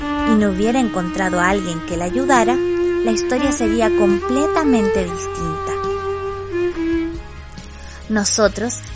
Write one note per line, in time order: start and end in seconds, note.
0.00 0.38 D4
0.38 2.07 D#4
2.10 3.36 F4
3.36 3.57 D4
3.59 3.80 E4
3.80 4.20 F4
4.20 4.63 G4
4.63 5.05 A4
5.07 6.51 G4
6.51 6.72 F4
6.75 7.18 E4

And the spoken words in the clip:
y no hubiera encontrado a alguien que la ayudara, la historia sería completamente distinta. Nosotros